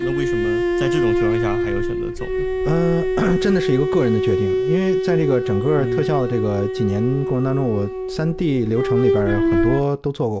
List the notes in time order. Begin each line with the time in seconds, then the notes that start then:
0.00 F4
2.18 F#4
8.74 G4
9.25 E4